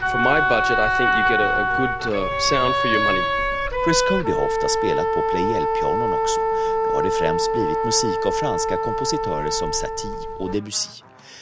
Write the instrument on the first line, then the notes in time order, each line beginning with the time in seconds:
oboe
0.00 F#4
2.12 C#5
3.71 B4
4.23 A4